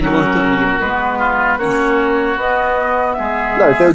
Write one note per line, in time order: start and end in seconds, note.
0.00 0.77 F#3
0.00 0.81 C#4
0.00 1.18 F#4
0.00 0.80 A#4
0.80 1.57 G#3
0.80 1.59 B3
0.80 1.59 B4
1.18 1.57 F4
1.57 2.36 A#3
1.57 2.36 C#4
1.57 3.15 F#4
1.57 2.38 C#5
2.36 3.15 B3
2.36 3.92 B3
2.36 3.13 D#5
3.13 3.92 G#4
3.13 3.92 E5
3.19 3.92 G#3